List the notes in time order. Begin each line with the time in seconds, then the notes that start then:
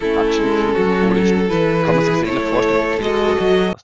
0.00 A3 C#4 E4 A4
0.37 G#3
0.73 F#3 F#4
1.14 A4
1.48 E3 E4 B4
1.84 G#4
2.24 A3 A4 C#5
2.99 G#3 F#4 D#5
3.40 F#3